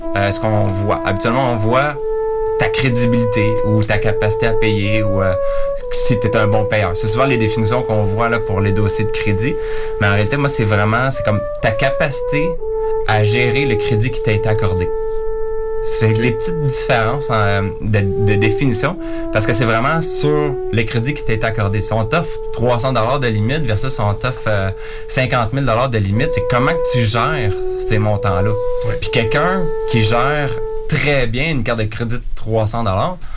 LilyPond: \new Staff \with { instrumentName = "horn" } { \time 4/4 \tempo 4 = 62 e'2 a'4 b'4 | a'4 cis''4 b'4 a'4~ | a'2.~ a'8 d''8 | cis''8 b'8 a'8 gis'4 a'4.~ |
a'2~ a'8 g'8. fis'16 e'8~ | e'8 fis'4 a'2~ a'8~ | a'2. b'4 | fis'4 b'4 a'2 | }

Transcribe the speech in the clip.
euh, ce qu'on voit. Habituellement, on voit ta crédibilité ou ta capacité à payer ou euh, si tu es un bon payeur. C'est souvent les définitions qu'on voit là pour les dossiers de crédit. Mais en réalité, moi, c'est vraiment, c'est comme ta capacité à gérer le crédit qui t'a été accordé. C'est des petites différences en, de, de définition parce que c'est vraiment sur le crédit qui t'a été accordé. Si on t'offre 300 dollars de limite versus on t'offre euh, 50 000 dollars de limite, c'est comment que tu gères ces montants-là. Puis quelqu'un qui gère très bien une carte de crédit de 300 dollars